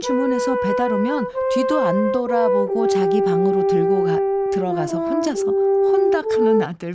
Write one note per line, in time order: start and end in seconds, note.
0.02 1.34 B4
1.34 2.22 C5
2.25 2.67 B4
2.67 4.67 G4
4.67 4.87 F4
4.87 5.32 E4
5.33 6.22 G4
6.22 6.66 A4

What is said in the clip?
주문해서 배달 오면 뒤도 안 돌아보고 자기 방으로 들고 가, 들어가서 혼자서 혼닥하는 아들